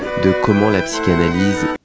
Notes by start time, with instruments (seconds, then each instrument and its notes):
0.00 bassoon B3, trumpet B4, violin D5
0.06 cello F#4
0.47 bassoon E3, cello E4, violin G5
0.90 bassoon A3, trumpet C5, violin F#5
1.32 bassoon B3, cello D#4, trumpet B4
1.55 trumpet A4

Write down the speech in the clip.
de comment la psychanalyse